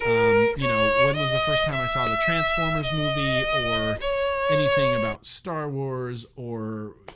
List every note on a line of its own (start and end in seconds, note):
0.00 0.54 A#4
0.61 1.14 C#5
1.14 1.71 D#5
1.71 2.82 E5
2.82 3.96 D#5
4.00 5.15 C#5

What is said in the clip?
Um, you know, when was the first time I saw the Transformers movie or anything about Star Wars or